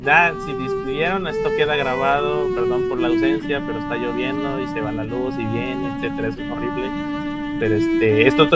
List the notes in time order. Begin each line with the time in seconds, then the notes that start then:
0.03 G4
1.28 A4
1.71 B4
2.16 F#4
2.97 E4
3.41 D4
5.08 C#4
6.38 D4
7.64 E4
8.10 D4